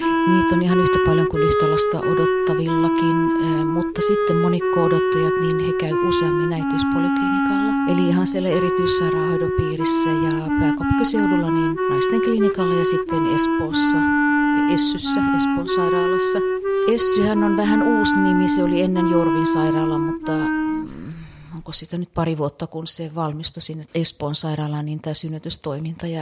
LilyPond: \new Staff \with { instrumentName = "clarinet" } { \time 4/4 \tempo 4 = 92 e'4 fis'4 gis'4 fis'4 | e'2 gis'4 fis'4~ | fis'4 f'4 cis'2~ | cis'4 fis'2 e'4 |
d'8 cis'8 d'8 e'8 fis'4 g'16 fis'8. | e'4 d'2 cis'4 | fis'4. g'8 fis'8 e'8 d'4~ | d'4 e'2 dis'4 | }